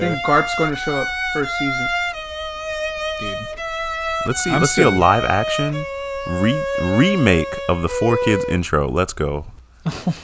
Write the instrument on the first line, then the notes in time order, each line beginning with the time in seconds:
violin
0.00 F5
0.72 F#5
1.43 F5
2.13 D#5
3.57 E5
4.31 F#5
5.00 D#5
5.71 C#5
7.87 B4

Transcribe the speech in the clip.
I think Garp's going to show up first season. dude. Let's see. I'm let's see a live action re- remake of the 4Kids intro. Let's go.